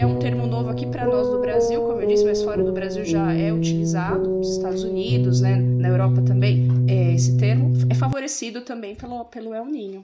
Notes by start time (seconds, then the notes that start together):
0.00 B2
1.01 B3
1.52 A#3
2.01 G#3
2.55 F#3
3.05 E3
4.08 F#3
5.08 B2